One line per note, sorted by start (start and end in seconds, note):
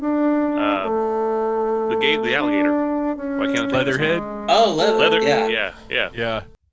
0.00 0.79 D4
0.82 2.37 A3
2.37 3.16 D4
3.17 3.95 C#4
3.96 4.75 G#3
4.76 5.55 A3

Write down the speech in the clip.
Uh, the gate, the alligator. Why can't I think of? Leatherhead. Oh, leather. Leather. Yeah. yeah, yeah. Yeah,